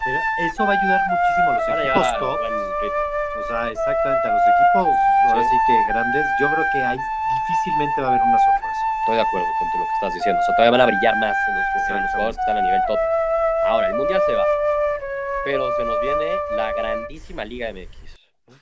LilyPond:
\new Staff \with { instrumentName = "flute" } { \time 4/4 \tempo 4 = 112 a''4 g''4 f''4 e''4 | d''2. e''4 | f''4 g''4 a''4 g''4~ | g''4 a''2 g''4 |
a''2. f''4 | g''2. fis''4 | e''2 d''2 | cis''4 d''2. | }